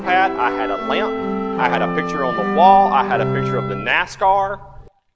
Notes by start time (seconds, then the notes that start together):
0.00 C4 E4 G4 E5
0.39 B3 D4
0.79 A3 C4 A4
1.19 G3
1.55 F3 D5
2.33 G3 B3 G4
3.09 C3 G3 E5